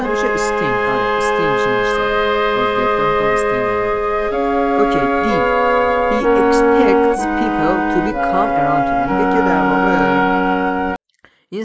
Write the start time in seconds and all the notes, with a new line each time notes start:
0.00 G#3 G#4 C5 G#5
1.93 D#5
4.30 C#4 C#5 F5
5.27 B3
6.19 A#3 C#4 F#5
7.15 G#3 D#4 B4
8.10 C#3 C#4 F5
9.07 F#3 A#4 F#5